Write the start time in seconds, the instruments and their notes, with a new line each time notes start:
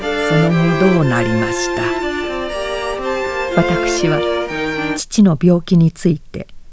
0.00 cello D4, viola A4, violin D5 F5
0.49 cello E4, viola G4, violin C5 G5
1.00 viola F4, cello F4, violin A5
1.76 cello E4
2.01 cello D4, violin D5
2.26 cello C4
2.48 cello A#3, viola G4, violin A#5
2.98 cello C4, violin C5
3.04 violin A5
3.26 cello A#3
3.48 cello A3, viola F4, violin F5
3.98 cello A#3, violin A#4 D5
4.47 cello D#3, viola D#4, violin G5
4.75 viola D4